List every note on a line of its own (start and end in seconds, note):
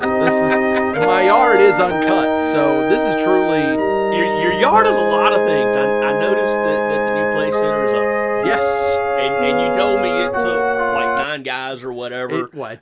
0.00 0.94 C4
0.00 0.95 D#4
0.00 0.94 G4
0.00 0.93 D#5
0.93 1.88 A#3
0.93 1.89 D4
0.93 4.71 A#4
0.93 1.87 F5
1.88 3.77 D#4
1.88 7.52 D#4
1.88 3.75 G5
3.77 4.70 G3
3.77 4.71 A#5
4.70 8.44 G#3
4.70 8.46 C5
4.70 7.52 G#5
7.52 10.33 G#4
7.52 8.43 D#5
8.43 9.37 C#4
8.43 11.24 C#5
8.43 10.30 F5
9.38 10.31 B3
10.32 11.24 A#3
10.32 10.78 F#4
10.32 11.24 F#5
10.78 11.24 F4